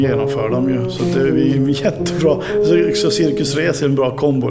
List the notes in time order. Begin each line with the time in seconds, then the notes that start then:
0.00 C#3
0.49 F#3
1.00 F3
1.24 D#3
1.47 C#3
1.98 F3
2.22 F#3
2.48 G#3
3.44 C#3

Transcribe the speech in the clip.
genomför dem ju. Så det, är jättebra. Så, cirkusres är en bra kombo